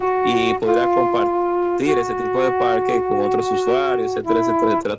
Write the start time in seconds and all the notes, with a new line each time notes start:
0.00 F#4
0.62 F4
1.82 F#4
4.21 E4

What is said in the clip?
y podrías compartir ese tipo de parque con otros usuarios, etcétera, etcétera, etcétera.